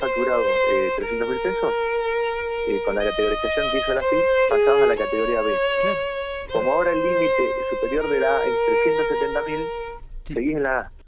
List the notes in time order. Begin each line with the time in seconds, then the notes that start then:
0.00 C5
1.00 A#4
2.99 D#5
4.00 C5
4.50 G#4
4.97 C#5
6.49 C5
7.99 A#4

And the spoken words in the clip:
facturado eh, 300 mil pesos, eh, con la categorización que hizo la FIP, pasabas a la categoría B. Claro. Como ahora el límite superior de la A es 370 mil, seguís en la A.